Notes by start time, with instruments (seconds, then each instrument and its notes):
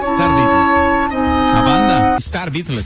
0.00 bassoon C#4, clarinet E4, oboe C#5, flute A5
1.09 bassoon C4, clarinet D#4, oboe D#5, flute G#5
1.66 flute F#5